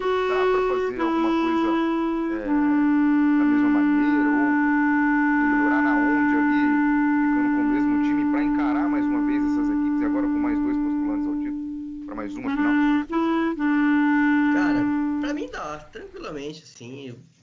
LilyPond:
\new Staff \with { instrumentName = "clarinet" } { \time 4/4 \tempo 4 = 124 fis'2 e'2~ | e'4 d'2.~ | d'1~ | d'1~ |
d'1~ | d'1~ | d'4.~ d'16 cis'16 d'4 e'4 | d'1 | }